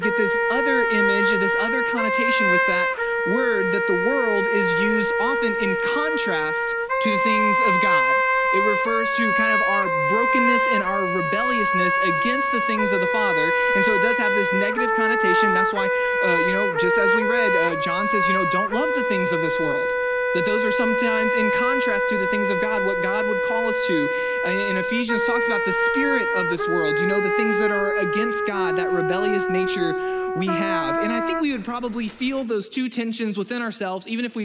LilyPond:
\new Staff \with { instrumentName = "trumpet" } { \time 4/4 \tempo 4 = 61 ais'2 c''4 ais'4~ | ais'2. c''4~ | c''4 cis''4 c''4 cis''4~ | cis''4 b'2 a'4 |
b'4 ais'8 b'8 cis''4 b'4~ | b'1~ | b'4. ais'4. gis'4~ | gis'4 fis'2 e'4 | }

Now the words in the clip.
get this other image, this other connotation with that word that the world is used often in contrast to the things of God. It refers to kind of our brokenness and our rebelliousness against the things of the Father. And so it does have this negative connotation. That's why, uh, you know, just as we read, uh, John says, you know, don't love the things of this world. That those are sometimes in contrast to the things of God, what God would call us to. In Ephesians talks about the spirit of this world, you know, the things that are against God, that rebellious nature we have. And I think we would probably feel those two tensions within ourselves, even if we